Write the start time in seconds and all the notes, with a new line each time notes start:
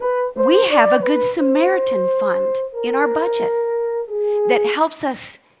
0.00 B4
0.36 C5
0.70 D5
1.01 B4
1.38 C5
2.73 A#4
4.07 G#4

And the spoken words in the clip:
we have a Good Samaritan fund in our budget that helps us